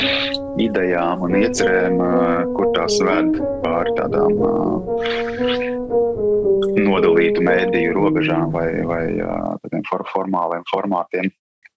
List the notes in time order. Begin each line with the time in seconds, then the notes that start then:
0.00 C#4
1.30 B3
1.58 A#3
2.09 B3
2.59 A#3
2.85 G#3
3.09 D#4
3.38 C#4
3.62 B3
3.83 A#3
4.10 G#3
4.39 A#3
4.65 F#3
4.86 A#3
5.37 B3
5.90 A#3
6.17 G#3
6.43 G3
6.95 G#3
7.45 A#3
7.95 D#3